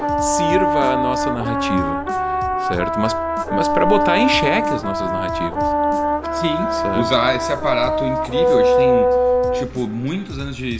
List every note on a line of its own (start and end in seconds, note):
0.00 1.38 D4
1.44 2.06 C#4
2.06 2.75 F#4
2.77 3.46 E4
3.47 4.82 D4
4.82 5.51 E4
5.54 6.22 D4
6.22 7.60 E4
7.60 8.29 D#4
8.29 9.67 B3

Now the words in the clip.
sirva a nossa narrativa, certo? Mas, mas para botar em xeque as nossas narrativas. Sim, certo? usar esse aparato incrível. A gente tem, tipo, muitos anos de